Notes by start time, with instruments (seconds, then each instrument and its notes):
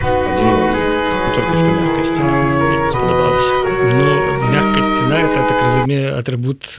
0.00 double bass B3, viola D#4, flute F#4, oboe B4
0.36 double bass A3
0.73 double bass G#3, flute G#4
1.10 double bass F#3
1.46 double bass E3, viola E4
1.83 double bass D#3
2.19 double bass C#3, oboe C#5
2.59 flute A#4
2.91 double bass B2, viola F#4, flute B4, oboe D#5
3.63 double bass F#3, flute A#4, oboe C#5
4.39 double bass G3, viola D#4, oboe D#5
5.11 double bass G#3, flute G#4, oboe B4